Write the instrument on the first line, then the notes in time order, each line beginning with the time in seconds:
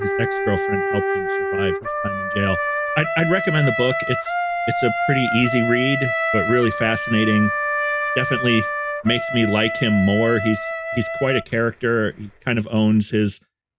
trumpet
0.00 G4
1.84 D5
3.03 E5
4.25 F5
5.43 E5
6.61 D5
9.05 E5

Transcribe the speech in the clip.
His ex girlfriend helped him survive his time in jail. I'd, I'd recommend the book. It's it's a pretty easy read, but really fascinating. Definitely makes me like him more. He's he's quite a character. He kind of owns his